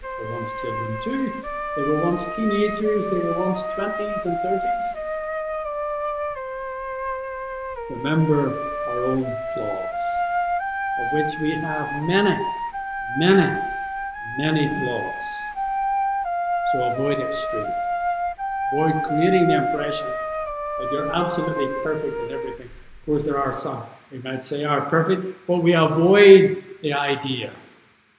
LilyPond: \new Staff \with { instrumentName = "flute" } { \time 4/4 \tempo 4 = 85 c''2 d''4 dis''4 | d''4 dis''4 f''4 dis''4 | d''4 c''2 ais'4 | d''4 e''4 f''4 g''4 |
gis''4 ais''4 g''2 | gis''2 g''4 f''4 | dis''4 f''4 g''4 f''4 | dis''4 d''4 c''4 ais'4 | }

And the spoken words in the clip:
were once children too. They were once teenagers, they were once 20s and 30s. Remember our own flaws, of which we have many, many, many flaws. So avoid extremes. Avoid creating the impression that you're absolutely perfect in everything. Of course, there are some we might say are perfect, but we avoid the idea